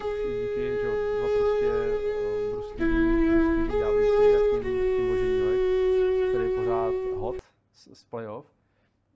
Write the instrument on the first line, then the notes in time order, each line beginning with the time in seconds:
viola
0.00 G#4
2.79 E4
3.69 G#4
4.62 F#4